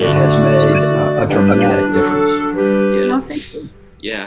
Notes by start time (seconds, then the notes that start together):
0.00 D3 A3 F#4 D5
1.26 G3 D4 G4 B4
1.90 F#3 A4
2.54 G3 G4 B4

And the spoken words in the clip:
It has made a dramatic difference. Yeah. No, thank you. Yeah.